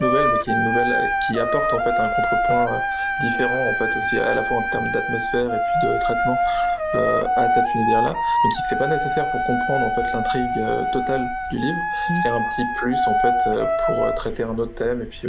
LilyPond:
\new Staff \with { instrumentName = "flute" } { \time 4/4 \tempo 4 = 135 d''4 g''2 dis''4 | f''2 g''2~ | g''1~ | g''16 f''2. dis''8.~ |
dis''16 fis''4 gis''4 ais''4 fis''8.~ | fis''1~ | fis''2 gis''2~ | gis''4 fis''4. e''4. | }